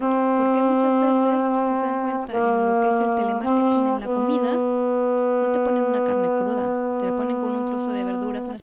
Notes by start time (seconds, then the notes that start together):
0.00 C4
2.30 A#3
3.42 C4
4.02 B3